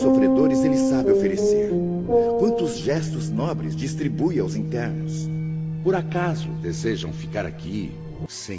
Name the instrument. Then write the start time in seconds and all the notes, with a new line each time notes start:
tuba
0.00 C4
1.03 G3
1.36 G#3
1.69 F3
2.08 A#3
2.75 D#3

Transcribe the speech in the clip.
sofredores ele sabe oferecer. Quantos gestos nobres distribui aos internos. Por acaso desejam ficar aqui sem